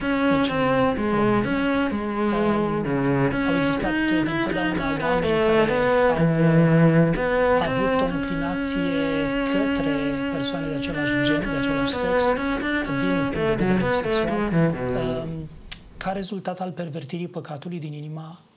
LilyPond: \new Staff \with { instrumentName = "cello" } { \time 4/4 \tempo 4 = 126 cis'4 c'4 gis4 cis'4 | gis2 cis4 cis'4 | dis'4 e'8 dis'8 cis'8 b8 a4 | b4 e2 b4 |
c'4 cis'2.~ | cis'2. d'4 | cis'4 b4 cis'8 d'8 cis'4 | a8 fis8 b8 a8 gis8 e8 b,4 | }